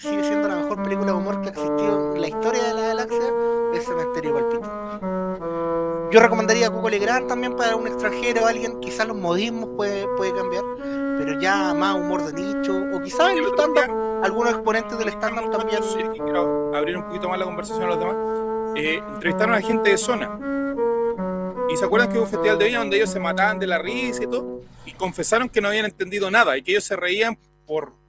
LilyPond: \new Staff \with { instrumentName = "bassoon" } { \time 4/4 \tempo 4 = 78 d'4 g4 d4 a4 | ais4 b8 ais8 gis8 fis8 e4 | fis4 b,2.~ | b,4 b4 cis'4 d'4 |
cis'4 b4 a4 gis4 | a4 d4 gis4 a4~ | a8 gis8 fis8 a8 gis8 cis'8 ais8 fis8 | b8 g8 e8 cis8 fis4 b,4 | }